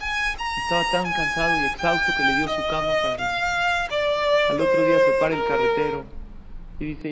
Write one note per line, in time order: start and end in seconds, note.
0.00 0.35 G#5
0.38 1.04 A#5
1.04 1.75 G#5
1.78 2.46 G5
2.46 3.17 D#5
3.17 3.88 F5
3.90 4.58 D5
4.58 5.28 C5
5.31 6.01 A#4